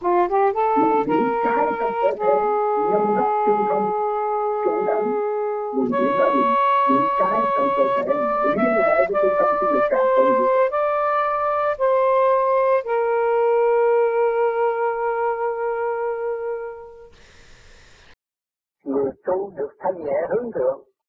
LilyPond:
\new Staff \with { instrumentName = "saxophone" } { \time 4/4 \tempo 4 = 112 f'8 g'8 a'4 ais'2 | gis'1~ | gis'2. cis''4~ | cis''2. d''4 |
e''4 d''4. c''4. | d''2 c''2 | ais'1~ | ais'1 | }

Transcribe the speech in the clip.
Luồng điển trái trong cơ thể nhâm đắp tương thông chủ đánh luồng điển đó luồng điển trái trong cơ thể mà liên hệ với trung tâm sinh lực càng không vũ trụ. Tu được thanh nhẹ hướng thượng,